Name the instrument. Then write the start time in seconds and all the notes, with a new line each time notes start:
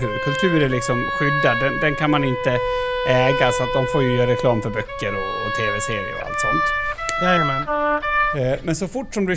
oboe
0.00 C5
0.69 C#5
2.06 B4
4.87 C#5
6.24 D5
6.97 E5
7.65 D4
8.01 D5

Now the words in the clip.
hur? Kultur är liksom skyddad, den, den kan man inte äga, så att de får ju göra reklam för böcker och, och tv-serier och allt sånt. Jajamän. Eh, Men så fort som du